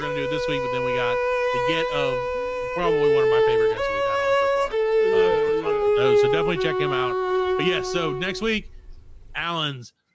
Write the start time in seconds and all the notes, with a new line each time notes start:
0.00 B4
2.83 A4
3.76 C#5
4.70 A4
5.63 G#4
6.55 F#4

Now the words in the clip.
going to do it this week, but then we got the get of probably one of my favorite guests that we've had on so far. um, Yeah, yeah. those. So definitely check him out. But yes, so next week, Alan's